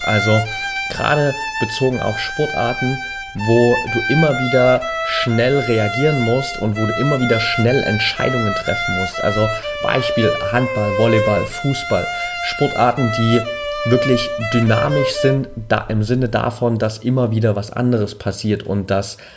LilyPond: \new Staff \with { instrumentName = "violin" } { \time 4/4 \tempo 4 = 125 f''4 g''4 a''2 | g''2. a''4 | g''4 f''4 e''4 f''4~ | f''2 e''4 f''4 |
g''4 e''4 f''4 e''4 | d''2 c''2 | f''2. e''4 | d''2 e''8 d''8 c''8 d''8 | }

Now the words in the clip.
Also gerade bezogen auf Sportarten, wo du immer wieder schnell reagieren musst und wo du immer wieder schnell Entscheidungen treffen musst. Also Beispiel Handball, Volleyball, Fußball, Sportarten, die wirklich dynamisch sind, da im Sinne davon, dass immer wieder was anderes passiert und dass